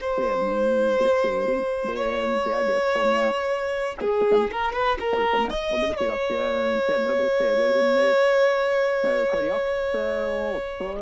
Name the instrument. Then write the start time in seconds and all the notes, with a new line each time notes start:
violin
0.00 C5
1.95 C#5
4.00 G#4
4.51 A#4
4.72 B4
5.00 A#4
5.49 D#5
5.96 C#5